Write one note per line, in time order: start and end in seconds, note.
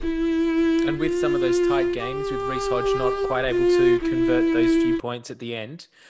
0.02 0.98 E4
0.98 1.98 F4
1.99 3.49 G4
3.49 3.99 F4
4.01 5.00 E4